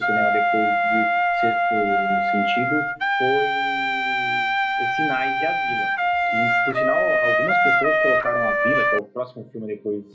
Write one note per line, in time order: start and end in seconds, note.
0.00 2.99 F5
2.99 5.97 G5
5.97 6.72 F5
6.74 7.48 D#5
7.48 7.83 F5
7.83 8.21 D#5
8.24 8.99 D5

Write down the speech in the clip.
cinema depois de Sexto Sentido foi Sinais e a Vila. Que, por sinal, algumas pessoas colocaram a Vila, que é o próximo filme depois de